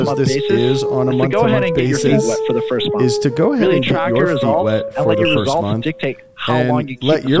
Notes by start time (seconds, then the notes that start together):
0.00 A4
0.23 G#4
1.30 B4
1.91 A4
2.73 G#4
3.29 A#4
3.58 C5
3.84 C#5
4.93 C5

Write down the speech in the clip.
because month this basis is on a is to go ahead month-to-month and get your feet basis, wet for the first month. is to go ahead really and track get your your feet results wet and for let the your first results month, dictate how and long you keep let the your